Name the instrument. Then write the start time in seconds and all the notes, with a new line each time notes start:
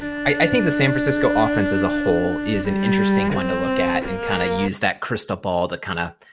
cello
0.00 D4
2.65 G3
3.34 C4
4.05 A#3